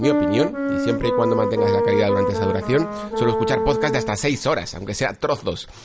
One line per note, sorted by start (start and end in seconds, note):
0.00 0.51 D4
0.51 1.00 C#4
1.00 1.52 B3
1.54 2.06 A#3
2.06 2.31 B3
2.31 2.57 A3
2.59 3.10 G#3
3.10 4.14 A3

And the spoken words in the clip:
mi opinión, y siempre y cuando mantengas la calidad durante esa duración, suelo escuchar podcast de hasta 6 horas, aunque sea trozos.